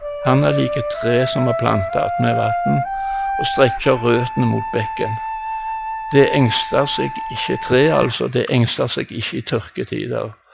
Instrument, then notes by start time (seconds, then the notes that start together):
flute
0.00 D5
0.94 E5
1.89 F5
2.84 G5
3.83 A5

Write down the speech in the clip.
Han er like tre som er planta med vann og strekker røttene mot bekken. Det engster seg ikke tre, altså, det engster seg ikke i tørketider